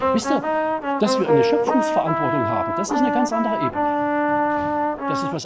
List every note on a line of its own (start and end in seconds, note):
0.00 0.20 C4
0.23 0.42 C#4
0.42 0.82 D#4
0.82 1.02 C#4
1.04 1.25 C4
1.26 1.67 A#3
1.69 2.05 D#4
2.05 2.88 E4
2.92 3.31 D4
3.31 3.72 E4
3.73 4.97 D4
4.97 5.36 C#4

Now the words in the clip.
Wisst ihr, dass wir eine Schöpfungsverantwortung haben, das ist eine ganz andere Ebene. Das ist was